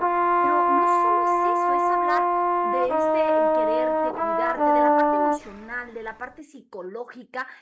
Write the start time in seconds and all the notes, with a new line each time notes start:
0.00 F4
2.89 D#4
4.17 E4
4.57 D4